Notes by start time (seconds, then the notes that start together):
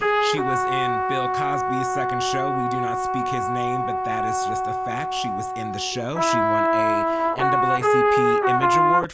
0.01 G#4
0.37 F#4
6.15 E4
7.40 F#4
7.82 G#4
8.42 F#4
8.62 F4